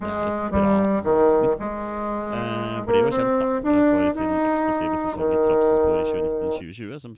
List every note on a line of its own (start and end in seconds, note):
0.00 0.50 G#3
0.50 1.02 G3
1.03 1.55 D#3
1.59 2.86 G#3
2.86 3.10 A#3
3.10 3.62 C4
3.63 4.14 D4
4.14 5.16 D#4
5.16 6.59 D#3